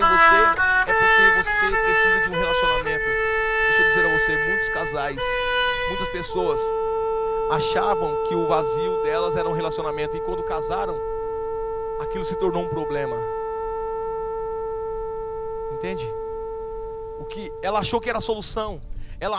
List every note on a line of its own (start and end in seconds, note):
0.00 0.56 E4
0.57 0.85 F#4
0.87 1.44 A4
1.45 1.71 G#4
1.71 2.28 A4
2.32 2.84 B4
2.84 5.12 A4
5.17 6.28 B4
6.28 18.28 A4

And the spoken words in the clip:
em você é porque você precisa de um relacionamento. Deixa eu dizer a você, muitos casais, muitas pessoas achavam que o vazio delas era um relacionamento e quando casaram, aquilo se tornou um problema. Entende? O que ela achou que era a solução, ela